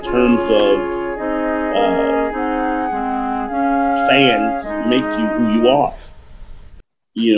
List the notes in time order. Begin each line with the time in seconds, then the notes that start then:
0.00 C#3 F4 G#4 C#5
1.16 C4 D#4 D#5
1.74 A#3 C#4
2.30 C4 D#4 F#5
2.91 G#3 C4
3.48 C#4 F5
4.62 G#3 D#4 D#5